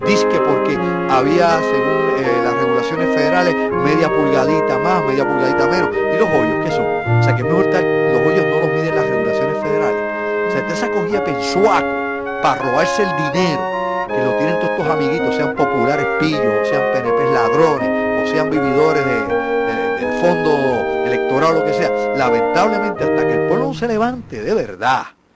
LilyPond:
<<
  \new Staff \with { instrumentName = "trumpet" } { \time 4/4 \tempo 4 = 81 gis'2 dis''4 cis''4 | dis''4 cis''4 c''4 ais'4 | dis''4 f''4 dis''2~ | dis''4 c''2 f''4~ |
f''8 fis''8 gis''4 ais''4 gis''4 | fis''4 f''4 dis''4 cis''4 | dis''4 f''4 g''4 gis''4 | g''4 f''2 dis''4 | }
  \new Staff \with { instrumentName = "horn" } { \time 4/4 dis'4 f'4 gis'8 g'8 f'8 ais'8~ | ais'8 gis'4 ais'4 gis'16 g'16 f'4 | ais'8 gis'16 g'16 gis'8 f'8 g'2 | ais'4 gis'2.~ |
gis'4 cis''2 c''4 | ais'4 gis'8 ais'8 c''4 ais'4 | gis'2 ais'4 gis'4 | g'4 c''4 ais'8 gis'8 g'4 | }
  \new Staff \with { instrumentName = "trombone" } { \time 4/4 c'4 cis'4 c'4 cis'4 | dis'4 f'8 dis'4. d'4 | dis'4. d'8 ais2 | dis'2. cis'4~ |
cis'4 f'4 fis'8 f'8 dis'4 | cis'8 dis'8 f'8 g'8 gis'8 fis'8 f'4 | dis'4 cis'2 dis'4~ | dis'2 d'4 ais4 | }
  \new Staff \with { instrumentName = "tuba" } { \time 4/4 gis8 g8 f8 g8 gis4 ais4 | c'4 f8 g8 gis4. ais16 gis16 | g8 dis8 ais8 ais,8 dis2 | g4 gis2 cis'4~ |
cis'2 fis4 gis4 | ais8 c'8 cis'4 gis4 ais4 | c'4 cis'4 ais4 b4 | ais4 gis4 ais4 dis4 | }
>>